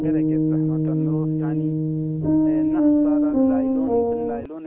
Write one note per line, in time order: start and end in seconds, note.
0.00 2.22 D#3
2.24 2.76 D#4
2.76 3.32 D4
3.33 3.86 C4
3.86 4.42 A#3